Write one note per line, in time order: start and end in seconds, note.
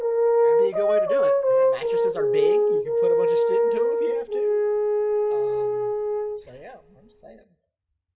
0.00 0.71 A#4
0.72 1.06 D#5
1.06 1.42 C#5
1.42 1.78 C5
1.81 2.15 A#4
2.15 2.85 G#4
2.85 4.28 A#4
4.28 6.42 G#4